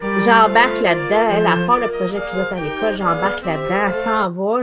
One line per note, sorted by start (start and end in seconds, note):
0.00 0.44 G3
0.00 0.42 G4
0.00 0.42 A#4
0.00 0.42 D5
0.42 0.85 A3
0.42 2.13 F4
0.42 1.08 C5
0.42 0.84 F5
0.84 1.27 A#3
0.84 1.27 D5
1.08 1.29 A#4
1.27 1.71 F3
1.27 1.72 A4
1.27 1.70 C5
1.70 2.57 A#3
1.70 2.16 A#4
1.70 1.92 D5
1.92 2.14 D#5
2.13 2.56 G#4
2.13 2.33 D5
2.13 2.55 F5
2.33 2.54 C5
2.55 3.00 D#4
2.55 3.00 G4
2.55 2.78 A#4
2.55 2.98 G5
2.78 2.99 C5
3.00 3.41 B3
3.00 3.43 G#4
3.00 3.43 D5
3.00 3.42 F5
3.41 3.63 C4
3.41 3.84 G4
3.41 4.26 C5
3.41 3.85 E5
3.67 3.86 A#3
3.84 4.26 A3
3.84 4.26 A4
3.84 4.26 F5